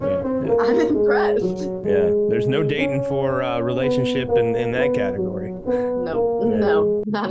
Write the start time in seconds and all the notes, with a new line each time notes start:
0.00 C#4
0.23 C4
0.47 A#3
0.93 G#3
1.41 F#3
1.83 G#3
2.78 C#4
3.81 B3
4.28 A#3
4.76 B3
5.16 F#3
5.65 B3
6.13 A#3
6.57 G#3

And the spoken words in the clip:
Yeah. Yeah. I'm impressed. Yeah. There's no dating for uh relationship in, in that category. No, Yeah. no, not